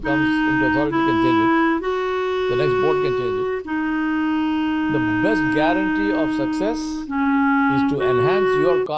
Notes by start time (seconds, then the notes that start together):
0.02 D#4
0.89 E4
1.80 F#4
3.64 D#4
7.07 C#4
7.96 F#4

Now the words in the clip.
comes into authority can change it. The next board can change it. The best guarantee of success is to enhance your